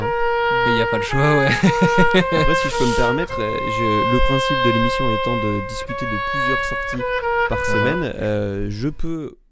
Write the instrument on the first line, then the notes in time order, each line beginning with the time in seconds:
oboe
0.00 A#4
1.09 G#4
1.65 A#4
2.19 C5
2.71 A#4
3.29 C5
5.87 C#5
6.98 B4
7.21 A#4
7.50 B4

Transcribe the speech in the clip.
hein. Bah, y a pas le choix, ouais. Après, si je peux me permettre, euh, je- le principe de l'émission étant de discuter de plusieurs sorties par Uh-huh. semaine, euh, je peux,